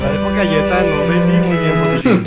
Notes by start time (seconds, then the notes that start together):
0.00 G3 G4 B4 D5
1.02 F3
1.50 E3 G#4 E5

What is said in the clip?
la dejó Cayetano, Betty, muy bien, profesor.